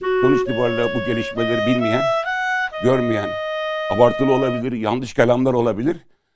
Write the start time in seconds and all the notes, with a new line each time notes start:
0.01 F#4
0.45 C#5
1.36 D#5
1.80 E5
2.24 F#5
2.71 D#5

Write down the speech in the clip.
sonuç itibariyle bu gelişmeleri bilmeyen, görmeyen, abartılı olabilir, yanlış kelamlar olabilir.